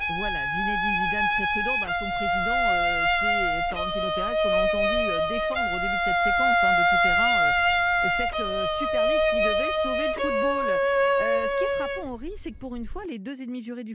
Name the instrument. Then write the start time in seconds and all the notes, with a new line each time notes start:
violin
0.00 G#5
1.87 F5
3.75 D#5
5.55 F5
8.32 D#5
10.17 C#5